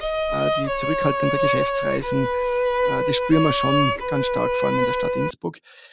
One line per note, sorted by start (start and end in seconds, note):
0.00 0.66 D#5
0.66 1.99 C#5
2.02 3.31 B4
3.31 3.97 C#5
3.99 5.31 B4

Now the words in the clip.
Äh, die Zurückhaltung der Geschäftsreisen, äh, das spüren wir schon ganz stark, vor allem in der Stadt Innsbruck.